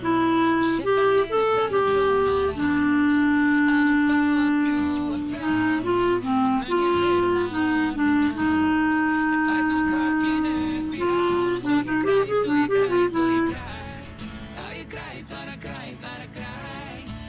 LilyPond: \new Staff \with { instrumentName = "clarinet" } { \time 4/4 \tempo 4 = 142 e'2 g'4 a'4 | g'2 d'2~ | d'1~ | d'8. dis'4 f'4 c'4 f'16~ |
f'4.~ f'16 dis'4 d'4 dis'16~ | dis'1~ | dis'2 f'4. d'8 | dis'8 g'8 gis'8 d'8 g'8 f'8 e'4 | }